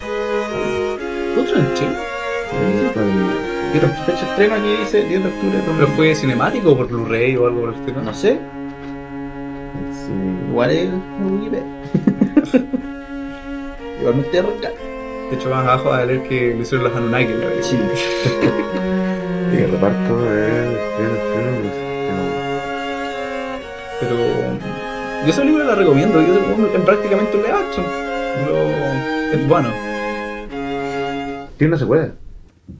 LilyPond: <<
  \new Staff \with { instrumentName = "violin" } { \time 4/4 \tempo 4 = 61 dis''4 f''2 g''4~ | g''4 gis''2 f''4~ | f''1~ | f''1~ |
f''4 cis''2. | dis''2 f''2 | fis''4 gis''4 f''4 dis''4 | f''4 g''4 gis''4 f''4 | }
  \new Staff \with { instrumentName = "violin" } { \time 4/4 b'8 ais'8 gis'4 cis''8 c''8 ais'4 | dis''8 cis''8 c''2 gis'4~ | gis'1~ | gis'2 ais'4 c''4~ |
c''4 ais'2.~ | ais'8 c''16 cis''16 c''4 cis''2~ | cis''4 dis''4. cis''8 c''4 | cis''8 c''8 ais'4 c''4 gis'4 | }
  \new Staff \with { instrumentName = "viola" } { \time 4/4 gis'8 fis'8 f'4 ais'8 gis'8 g'8 f'8 | dis'2. cis'4~ | cis'1~ | cis'2. c'4~ |
c'4 f'2 fis'4~ | fis'8 gis'16 ais'16 gis'2. | ais'4 gis'2.~ | gis'4 dis'2 cis'4 | }
  \new Staff \with { instrumentName = "cello" } { \time 4/4 gis4 cis'8 c'8 ais4 dis'8 cis'8 | c'8 ais8 gis2 cis4~ | cis1~ | cis4 cis'4 ais4 a4~ |
a4 ais4. gis8 fis8 f8 | fis8 dis8 gis4 cis4 cis'8 c'8 | ais4 c'4 cis'4 gis4 | cis'4 dis'4 gis4 cis4 | }
>>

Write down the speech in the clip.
La película. ¿Tú otro en Chile? No tenía, no tenía idea tampoco. Yo Fecha fecha de estreno aquí dice 10 de octubre de 2000. ¿Pero fue cinemático o por Blu-ray o algo por el estilo? No sé. En cine. Igual es en Wikipedia. Igual me estoy arrancando. De hecho, más abajo va a leer que le hicieron los Anunnaki en la película. Sí. Eh, reparto, eh, estreno, estreno, no sale estreno, bueno. Pero mm, yo esa película la recomiendo. Es, es prácticamente un live action. Lo, es bueno. Tiene una secuela.